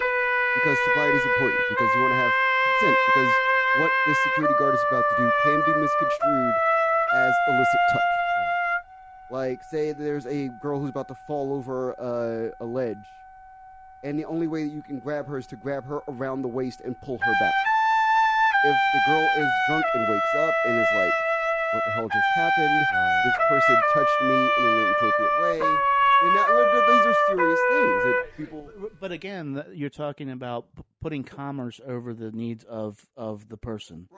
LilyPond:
\new Staff \with { instrumentName = "trumpet" } { \time 4/4 \tempo 4 = 68 b'2 c''2~ | c''4 d''2 e''4 | f''2 fis''2~ | fis''1~ |
fis''2.~ fis''8 g''8 | a''4 g''4 fis''8 e''4.~ | e''4 g''4 fis''8 e''8 d''4~ | d''4 cis''4 d''4 b'4 | }